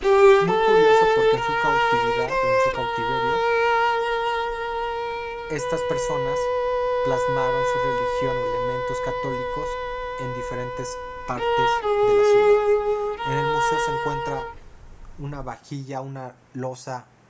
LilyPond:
\new Staff \with { instrumentName = "violin" } { \time 4/4 \tempo 4 = 132 g'4 a'2 ais'4~ | ais'4 c''4 ais'2~ | ais'1~ | ais'16 b'2.~ b'8.~ |
b'1~ | b'1~ | b'4 ais'4 gis'2~ | gis'4 ais'2. | }